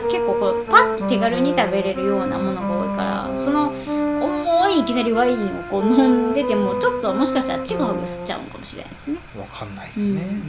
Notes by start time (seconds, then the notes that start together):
0.00 A#3
0.66 A3
0.99 G3
1.29 F3
1.92 C4
2.58 G3
3.21 C3
3.85 D4
4.47 E4
5.12 F4
5.78 A3
6.39 B3
7.04 C4
7.67 F3